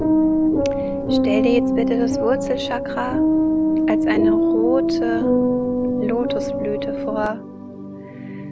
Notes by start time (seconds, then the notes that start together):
0.00 D#4
0.55 C#4
1.06 C4
2.10 C#4
3.10 D#4
4.17 E4
5.20 B3
6.21 C#4